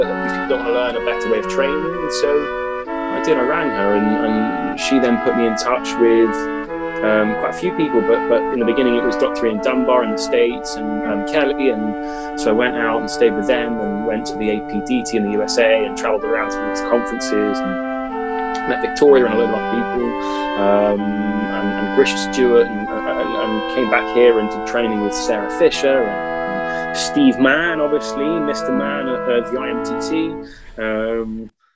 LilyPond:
<<
  \new Staff \with { instrumentName = "flute" } { \time 4/4 \tempo 4 = 63 fis''4 cis''4 d''4 e''4 | fis''4 e''4 cis''4 b'4 | a'4 d''4 e''4 fis''4~ | fis''1~ |
fis''4 d''4 e''4 fis''4 | g''4 a''4 g''2~ | g''4 fis''2 e''4~ | e''4 cis''4 b'4 a'4 | }
  \new Staff \with { instrumentName = "oboe" } { \time 4/4 a'8 b'8 cis''8 ais'8 b'4 a'4~ | a'4 gis'4 a'4 gis'4 | a'4 fis'4 a'2~ | a'1~ |
a'4 g'2 a'4 | b'4 c''4 b'2 | c''2 b'8 a'8 gis'4~ | gis'4 e'2. | }
  \new Staff \with { instrumentName = "clarinet" } { \time 4/4 cis'4 fis'2 e'4 | d'8 cis'8 b4 cis'8 d'8 e'8 b8 | cis'4 d'4 cis'4 d'4~ | d'1 |
c'4 d'4 c'2 | d'8 g'4 fis'8 d'2 | e'2 dis'4 b4~ | b4 a4. gis8 cis'4 | }
  \new Staff \with { instrumentName = "bassoon" } { \time 4/4 fis8 gis8 ais8 fis8 b4 cis'4 | d'4 e'4 a4 e4 | a4 b4 a4 d'4~ | d'4 d2. |
a4 b4 c'4 a4 | g4 d'4 g2 | c'8 b8 a4 b4 e4~ | e4 a4 e4 a,4 | }
>>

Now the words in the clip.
These people don't want to learn a better way of training, and so I did. I rang her, and and she then put me in touch with um, quite a few people, but but in the beginning it was Dr. Ian Dunbar in the States and um, Kelly. And so I went out and stayed with them and went to the APDT in the USA and traveled around to all his conferences and met Victoria and a load of other people um, and, and Grisha Stewart and, and, and, came back here and did training with Sarah Fisher and Steve Mann, obviously, Mr. Mann mm. at uh, the IMDT. Um,